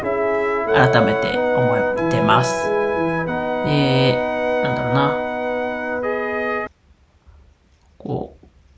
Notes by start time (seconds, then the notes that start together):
0.00 C#4 E4 G#4 E5
0.65 A3 C#5 F#5
1.31 B3 D#4 B4
1.95 E3 E4 G#5
2.28 F#3
2.63 G#3
2.95 E3
3.26 B3 D#4 F#5
6.02 G#4 D#5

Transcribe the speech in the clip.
改めて思ってます。で、なんだろうな。こう、